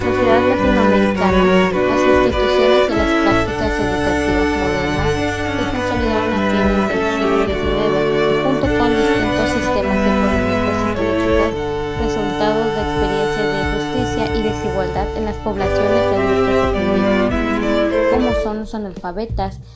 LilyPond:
<<
  \new Staff \with { instrumentName = "violin" } { \time 4/4 \tempo 4 = 104 b'2 cis''4 b'4 | d''4 e''4 fis''2~ | fis''2. e''4~ | e''4 d''2 fis''4~ |
fis''4 e''2 cis''4 | fis''1~ | fis''2. d''4 | e''4 d''4 e''8 d''8 c''8 d''8 | }
  \new Staff \with { instrumentName = "violin" } { \time 4/4 fis'4 b'4 ais'16 b'16 ais'8 fis'4 | b'4 a'2.~ | a'2 b'2 | a'8 g'8 fis'2 a'4 |
b'2. a'4~ | a'1~ | a'2. g'4~ | g'4. f'8 e'2 | }
  \new Staff \with { instrumentName = "viola" } { \time 4/4 d'2 fis'4 d'4 | fis'4 e'4 d'2~ | d'1 | cis'4 a2 d'4~ |
d'4 b2 e'4 | d'1~ | d'1 | c'4 b2 a4 | }
  \new Staff \with { instrumentName = "cello" } { \time 4/4 b4 g4 fis4 b,4 | b4 cis'4 d'2 | d4 d'8 cis'8 b8 a8 g4 | a4 d2 d'8 cis'8 |
b4 g4 gis4 a4 | d1~ | d2. b4 | c'4 g4 gis4 a4 | }
>>